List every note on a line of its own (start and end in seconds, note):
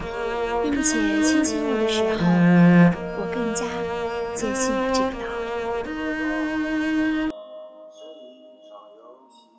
0.00 0.73 A#3
0.75 1.45 D#4
1.45 2.19 A3
2.19 2.92 F3
2.93 4.39 A#3
4.40 5.12 C4
5.12 5.85 A#3
5.85 7.30 D#4